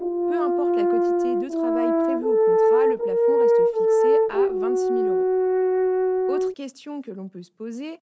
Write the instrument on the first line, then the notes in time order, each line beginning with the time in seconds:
horn
0.00 F4
1.48 E4
2.21 A4
2.99 A#4
3.73 A4
4.33 G4
4.48 F#4